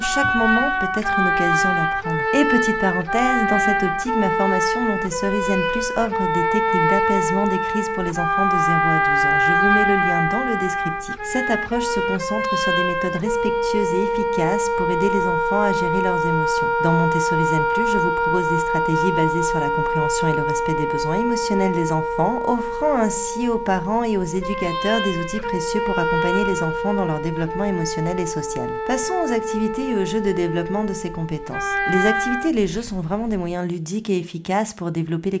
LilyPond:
\new Staff \with { instrumentName = "oboe" } { \time 4/4 \tempo 4 = 59 fis'4 g'4 a'4 g'4 | a'4 b'4 a'2 | g'2. gis'8 ais'8 | c''4 ais'2.~ |
ais'1~ | ais'1 | c''4 ais'2 a'4~ | a'2. g'4 | }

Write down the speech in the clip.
Chaque moment peut être une occasion d'apprendre. Et petite parenthèse, dans cette optique, ma formation Montessori Zen Plus offre des techniques d'apaisement des crises pour les enfants de 0 à 12 ans. Je vous mets le lien dans le descriptif. Cette approche se concentre sur des méthodes respectueuses et efficaces pour aider les enfants à gérer leurs émotions. Dans Montessori Zen Plus, je vous propose stratégies basées sur la compréhension et le respect des besoins émotionnels des enfants, offrant ainsi aux parents et aux éducateurs des outils précieux pour accompagner les enfants dans leur développement émotionnel et social. Passons aux activités et aux jeux de développement de ces compétences. Les activités et les jeux sont vraiment des moyens ludiques et efficaces pour développer les